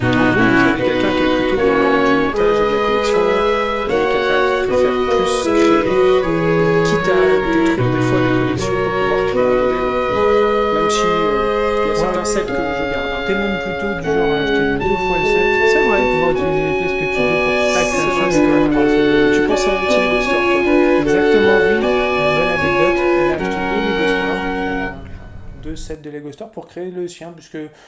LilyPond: <<
  \new Staff \with { instrumentName = "oboe" } { \time 4/4 \tempo 4 = 77 fis'4 b'4 cis''4 dis''4 | e''4 fis''4 dis''4 e''8 dis''8 | cis''2 b'4 cis''4 | dis''1 |
f''2 fis''4 a''4~ | a''4 gis''2. | fis''4 gis''2 fis''4 | gis''2 fis''2 | }
  \new Staff \with { instrumentName = "violin" } { \time 4/4 dis'8 e'8 fis'2 b'4~ | b'4 cis''4 b'2~ | b'4 ais'4 fis'4 ais'4 | b'2 c''2 |
cis''1~ | cis''2 d''4 cis''8 b'8 | a'4 d''4 cis''8 b'8 a'4 | d''4 cis''8 b'8 ais'2 | }
  \new Staff \with { instrumentName = "viola" } { \time 4/4 b8 cis'8 dis'4 cis'4 gis'4~ | gis'4 fis'2 e'8 fis'8 | gis'4 fis'8 e'8 dis'4 fis'4~ | fis'4 gis'2.~ |
gis'2 cis'4 fis'4~ | fis'2. f'4 | fis'2 f'4 fis'4~ | fis'4 f'4 cis'2 | }
  \new Staff \with { instrumentName = "tuba" } { \time 4/4 b,4 b4 ais4 gis4~ | gis4 ais4 b8 ais8 gis8 fis8 | e4 fis4 b,4 fis4 | b4 gis2. |
cis'2 a8 gis8 fis8 gis8 | a8 b8 cis'4 b4 cis'8 d'8~ | d'4 cis'8 b8 cis'8 d'4 cis'8 | b4 cis'4 fis2 | }
>>